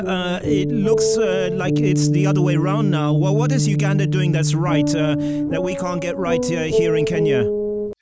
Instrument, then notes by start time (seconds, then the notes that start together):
tuba
0.00 F#3
0.43 D3
0.83 A3
1.63 D3
4.67 D4
5.50 C#4
6.25 B3
6.70 A3
7.10 G#3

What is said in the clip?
Uh, it looks like it's the other way around now. Well, what is Uganda doing that's right that we can't get right here in Kenya?